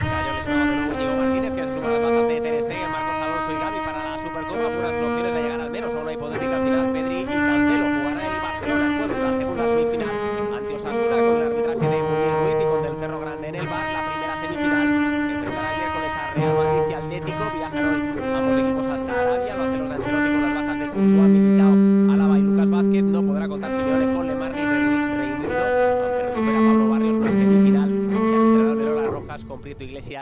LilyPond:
\new Staff \with { instrumentName = "double bass" } { \time 4/4 \tempo 4 = 66 dis'8 d'8 c'4 ais4 dis'4~ | dis'4 ais2 c'4 | d'4 dis'8 d'8 c'8 ais8 gis4 | ais4 dis2 dis'4 |
d'4 dis'4 dis4 dis'8 d'8 | c'4 b8 c'8 d'4 g4~ | g2 c'4 d'4 | b4 a4 g4 a4 | }